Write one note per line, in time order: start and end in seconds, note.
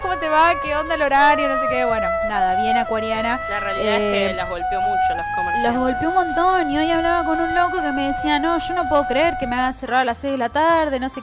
0.00 1.11 C#5
1.16 1.73 D#5
1.73 2.30 E5
2.32 2.84 F#5
2.84 4.56 E5
4.57 5.14 F#5
5.14 5.71 G#5
5.71 9.71 F#5